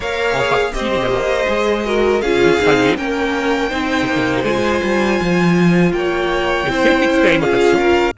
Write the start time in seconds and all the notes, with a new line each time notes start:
0.00 A#3 A#4 C#5 F5
0.37 G#4
0.72 C4 G4 C5 D#5
1.08 A#3
1.47 G#3 G#4
1.85 F#4 A#4
2.21 C#4 F4 G#4 F5
2.59 C4 D#4
2.96 A#3 C#4 A#4 G5
3.68 C4 D#4 C5
4.08 A#3
4.43 G#3 F4 G#5
4.83 G3
5.21 F3
5.92 A#3 C#5 G5
6.68 C4 E4 C5
7.04 C#4
7.40 F4 G#4 F5
7.78 A#4